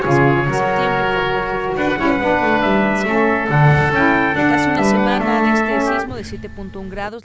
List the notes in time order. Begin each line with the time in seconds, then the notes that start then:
0.00 C#3 F4 G#4 C#5
0.46 F#3 F#4 A#4
1.76 D4 B4 F#5
1.96 C#4 E4 C#5
2.09 B4
2.20 B3 D4
2.41 A3
2.61 G3 E5
3.04 A3 C#4 A4
3.47 D3 D4 F#5
3.90 C#4 E4 G5
4.33 D4 F#5
4.76 G3 B4 E5
4.97 F#5
5.10 G5
5.19 A3 A4 E5
5.65 C#4
5.85 G4